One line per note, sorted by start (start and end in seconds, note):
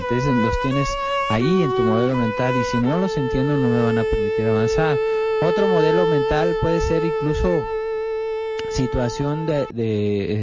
0.00 0.70 B4
0.70 1.39 C#5
1.39 2.10 F#4
2.12 2.83 B4
2.84 9.71 A4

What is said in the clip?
Entonces los tienes ahí en tu modelo mental y si no los entiendo no me van a permitir avanzar. Otro modelo mental puede ser incluso situación de,